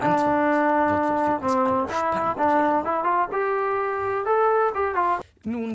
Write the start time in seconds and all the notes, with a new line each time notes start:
0.00 D4
1.40 C4
1.89 E4
2.38 D4
2.84 E4
3.04 F4
3.32 G4
4.25 A4
4.74 G4
4.95 F4